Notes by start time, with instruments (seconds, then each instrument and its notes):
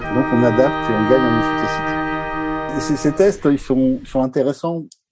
0.00 cello D#3, saxophone D#4, oboe G4 D#5